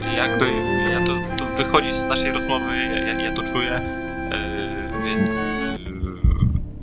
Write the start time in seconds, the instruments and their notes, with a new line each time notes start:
0.00 double bass C4, viola E4, trumpet C5, oboe G5
0.21 double bass A#3
0.40 viola F4, oboe A5
0.46 double bass A3
0.64 double bass G3
0.88 double bass F3
1.28 double bass C4, viola E4, oboe G5
4.90 double bass A3, trumpet C#5
5.35 viola D#4, oboe F#5
5.55 viola C#4